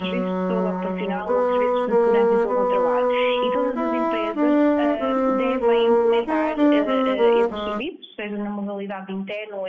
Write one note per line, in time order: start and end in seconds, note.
0.00 1.22 F#3
1.26 1.89 B3
1.89 2.47 A#3
2.47 3.72 B3
3.75 4.35 E4
4.35 4.97 D4
4.99 5.60 C4
5.60 6.22 A#3
6.26 6.56 D#4
6.56 6.85 D4
6.85 7.16 C4
7.17 7.48 A#3
7.50 7.81 G#3